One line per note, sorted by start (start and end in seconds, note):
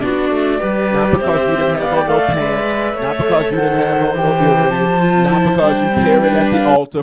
0.00 0.30 B3
0.00 0.59 D4
0.00 0.59 F#4
0.00 1.18 D5
0.30 0.59 A3
0.59 1.21 G3
0.59 2.07 G4
0.59 1.17 B4
1.17 1.78 C4
1.17 1.76 C5
1.17 1.79 E5
1.77 2.06 B3
1.77 2.94 D5
1.77 1.95 F5
1.95 2.08 G5
2.06 2.35 A3
2.06 2.36 A4
2.06 2.34 F5
2.34 2.93 G#3
2.34 3.52 E5
2.40 2.97 B4
2.93 3.52 A3
2.93 4.14 A4
2.93 3.52 C#5
3.52 4.13 D#3
3.52 6.17 C5
3.52 4.13 F#5
4.13 4.70 E3
4.13 5.00 G4
4.13 4.69 G5
4.69 5.58 F3
4.69 5.57 A5
5.00 5.28 F4
5.28 5.57 E4
5.59 6.76 G3
5.59 5.90 D4
5.59 6.49 G5
5.92 6.21 C4
6.19 6.76 D4
6.19 6.76 B4
6.51 6.76 F5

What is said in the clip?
you. Not because you didn't have on no pants, not because you didn't have on no earring, not because you tear it at the altar